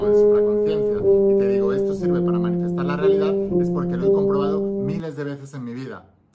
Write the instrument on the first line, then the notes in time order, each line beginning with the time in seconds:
tuba
0.00 G#3
1.00 G3
1.99 F3
2.99 G3
3.50 F3
4.00 G3